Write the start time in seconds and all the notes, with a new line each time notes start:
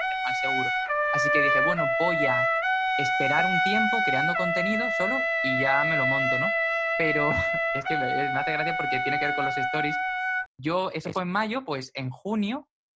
0.00 F#5
0.88 D5
1.76 E5
2.62 F#5
4.34 E5
7.85 F#5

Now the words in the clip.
hacer mal seguro. Así que dije, bueno, voy a esperar un tiempo creando contenido solo y ya me lo monto, ¿no? Pero es que me, hace gracia porque tiene que ver con los stories. Yo, eso fue en mayo, pues en junio,